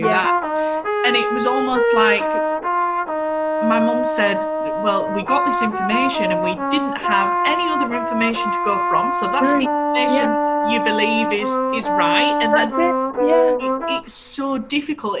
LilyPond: \new Staff \with { instrumentName = "trombone" } { \time 4/4 \tempo 4 = 137 fis'8 f'8 dis'4 gis'2 | ais'4 dis'4 f'4 dis'4~ | dis'1 | f'4 fis'8 f'8 dis'4 cis'4 |
f'2 e'4 f'4~ | f'2 d'2~ | d'2 c'4 d'4~ | d'4 c'4 b4 c'8 e'8 | }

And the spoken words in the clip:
yeah. that." And it was almost like my mum said, Well, we got this information and we didn't have any other information to go from. So that's right. the information yeah. you believe is is right. And that's then it. Yeah. It, it's so difficult,